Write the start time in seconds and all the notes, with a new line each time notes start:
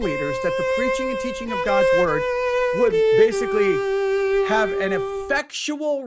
0.01 C5
1.47 B4
1.65 C5
2.07 B4
2.90 A4
3.30 G4